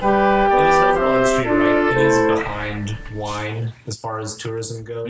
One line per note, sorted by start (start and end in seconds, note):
0.00 0.49 G3
0.00 1.45 G4
0.00 0.49 B4
0.00 0.96 G5
0.49 0.97 B3
0.49 0.94 D5
0.94 1.46 C4
0.94 1.42 C5
0.94 1.44 E5
1.44 1.93 D4
1.44 1.93 F4
1.44 2.40 A4
1.44 1.92 D5
1.93 2.41 A3
1.93 2.42 E4
1.93 2.42 C5